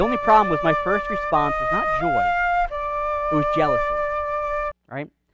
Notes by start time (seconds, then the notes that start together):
0.00 D5
1.33 D#5
2.00 F5
2.70 D5